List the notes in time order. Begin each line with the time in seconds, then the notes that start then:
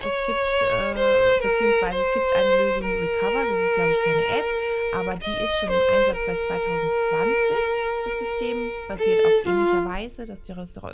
0.00 C#5
0.96 C5
1.40 A#4
1.91 C5
2.80 A#4
5.21 D#5
5.68 C5
6.13 A#4
8.98 A4
9.45 F4